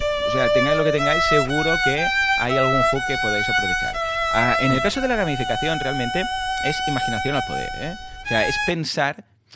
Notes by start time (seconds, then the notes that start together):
0.00 D5
0.97 E5
1.49 F#5
1.96 G5
2.49 E5
2.95 F#5
3.93 E5
4.94 F#5
8.25 G#5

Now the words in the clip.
o sea, tengáis lo que tengáis, seguro que hay algún hook que podáis aprovechar. Ah, en el caso de la gamificación, realmente es imaginación al poder. ¿eh? O sea, es pensar